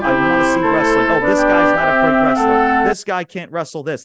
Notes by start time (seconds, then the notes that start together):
0.00 C3 E4 G4 C5
0.61 A3 A4
1.19 B3 D4 D5
1.36 G4
1.76 C4 E5
2.35 A3 A4 F#5